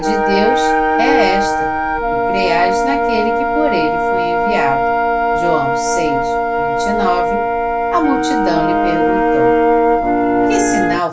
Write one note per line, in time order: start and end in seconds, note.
0.00 2.00 D#4
0.00 0.99 D#4
0.00 10.49 A#4
0.00 2.00 G5
0.99 1.98 D#3
1.98 8.48 A#3
1.98 8.00 D4
1.98 7.99 F5
7.99 10.00 D#4
7.99 8.49 F#5
8.49 8.98 G#3
8.49 10.99 F5
8.98 9.98 A#3
10.00 10.99 A#2
10.00 10.99 D4
10.49 10.99 G#4